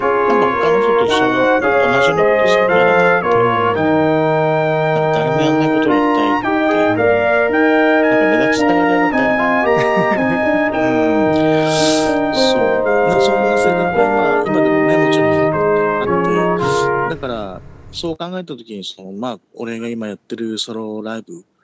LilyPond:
<<
  \new Staff \with { instrumentName = "trumpet" } { \time 4/4 \tempo 4 = 112 cis''2 fis''4 f''4 | dis''4 f''4 cis''4 g''4~ | g''2. ais''4 | g''4 f''4 g''4 gis''4 |
ais''4 gis''4 ais''4 gis''4 | g''1 | f''2. dis''4~ | dis''4 c''4 cis''4 ais'4 | }
  \new Staff \with { instrumentName = "horn" } { \time 4/4 gis'4 ais'4. c''8 cis''4 | c''2 ais'2~ | ais'1 | dis''4 d''4 dis''2 |
f''4 dis''2. | ais'2. c''4~ | c''2 ais'8 gis'8 g'4~ | g'4 gis'2. | }
  \new Staff \with { instrumentName = "trombone" } { \time 4/4 f'2 fis'4 gis'4~ | gis'4 a'4 f'4 dis'4~ | dis'2. f'4 | g'8 gis'8 ais'2.~ |
ais'4 dis'8 f'8 g'4 dis'4~ | dis'1~ | dis'2 d'4 dis'4~ | dis'2 cis'8 dis'8 f'4 | }
  \new Staff \with { instrumentName = "tuba" } { \time 4/4 cis'8 c'8 ais4 dis'4 cis'4 | gis8 fis8 f4 ais4 dis4~ | dis2 dis'4 d'4 | dis'4 ais4 dis'2 |
d'4 c'4 ais4 c'8 d'8 | dis'4 dis4 dis'8 d'8 c'8 ais8 | gis8 g8 gis8 f8 ais4 dis4~ | dis4 gis4 f4 cis4 | }
>>